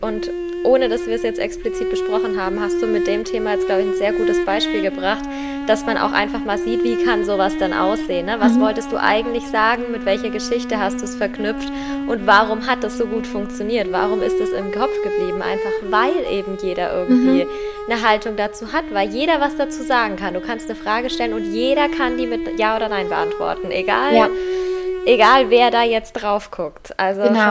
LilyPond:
\new Staff \with { instrumentName = "viola" } { \time 4/4 \tempo 4 = 74 f'2 fis'4 f'4 | fis'4 f'8 dis'8 cis'2 | f'4 dis'4 cis'2 | b2 cis'4 b4~ |
b4 fis'4 gis'4 a'8 fis'8 | gis'2. dis'4~ | dis'2 e'2 | gis'4 fis'2. | }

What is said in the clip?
Und ohne dass wir es jetzt explizit besprochen haben, hast du mit dem Thema jetzt, glaube ich, ein sehr gutes Beispiel gebracht, dass man auch einfach mal sieht, wie kann sowas dann aussehen. Ne? Was mhm. wolltest du eigentlich sagen? Mit welcher Geschichte hast du es verknüpft? Und warum hat das so gut funktioniert? Warum ist es im Kopf geblieben? Einfach weil eben jeder irgendwie mhm. eine Haltung dazu hat, weil jeder was dazu sagen kann. Du kannst eine Frage stellen und jeder kann die mit Ja oder Nein beantworten. Egal, ja. egal wer da jetzt drauf guckt. Also genau.